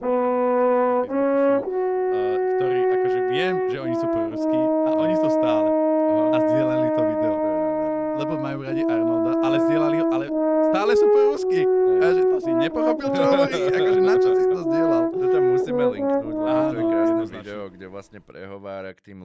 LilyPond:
\new Staff \with { instrumentName = "horn" } { \time 4/4 \tempo 4 = 111 b2 cis'4 fis'4~ | fis'2. e'4 | dis'1~ | dis'1 |
e'2. dis'4 | gis'4 fis'2 e'8 dis'8 | cis'4 fis'2 e'4 | fis'4 b8 cis'8 dis'4 e'4 | }